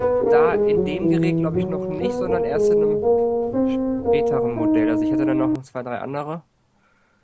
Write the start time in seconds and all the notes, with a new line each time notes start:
0.00 B3
0.25 A#3
0.52 G#3
0.76 F#3
1.01 E3
1.54 F#3
2.00 B3
2.28 A#3
2.53 G#3
3.02 A#3
3.52 C4
4.04 A#3
4.55 D#4